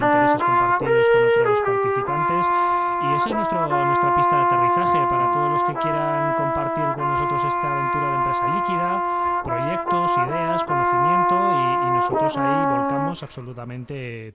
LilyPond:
\new Staff \with { instrumentName = "trombone" } { \time 4/4 \tempo 4 = 146 d'4 f'4 ais'4. gis'8 | g'4 f'2. | e'4 f'2.~ | f'2 e'2~ |
e'4 f'2.~ | f'2. e'4 | f'4 e'4 f'2~ | f'4. dis'8 cis'2 | }